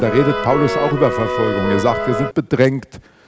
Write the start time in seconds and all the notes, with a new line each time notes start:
0.00 G#3 G#4 B4 E5
0.45 A#3 F#4 C#5
0.93 B3 B4 D#5
1.62 A#3
1.84 G#3 G#4 E5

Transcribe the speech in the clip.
Da redet Paulus auch über Verfolgung. Er sagt, wir sind bedrängt,